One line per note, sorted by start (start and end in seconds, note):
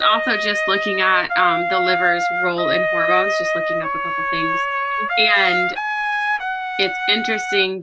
0.00 1.25 D#5
1.29 2.56 F5
2.56 3.83 D#5
3.83 5.09 C#5
5.09 5.72 F5
5.75 6.39 G#5
6.39 7.67 F#5